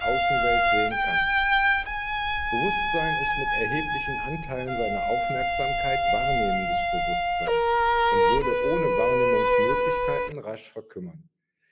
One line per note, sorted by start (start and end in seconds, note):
0.00 0.90 F5
0.90 1.84 G5
1.85 4.66 G#5
4.66 7.47 F5
7.47 8.40 A#4
8.41 10.28 B4